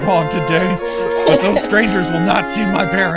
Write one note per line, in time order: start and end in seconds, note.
0.00 0.79 A3
0.00 1.57 F4
0.00 0.78 C5
0.00 0.78 F5
0.78 1.56 A#3
0.78 1.58 A#4
0.78 1.56 C#5
1.56 2.32 C4
1.56 2.35 D#4
1.56 2.73 G#4
1.56 2.34 F#5
2.32 3.10 C#4
2.32 2.74 F4
2.32 3.11 F5
2.73 3.11 G4
2.73 3.11 A#4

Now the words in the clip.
wrong today, but those strangers will not see my bare